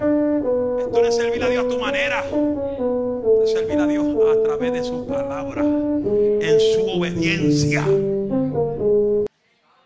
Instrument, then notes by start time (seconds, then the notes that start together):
tuba
0.00 D4
0.43 B3
0.93 A#3
1.40 B3
1.84 C#4
2.31 D4
2.54 C#4
2.78 B3
3.23 A3
3.69 D4
4.14 A3
4.59 B3
5.08 C#4
5.56 D4
6.04 G#3
6.45 A3
6.92 F3
7.15 E3
7.39 D3
7.83 G3
8.30 C4
8.54 A#3
8.79 G#3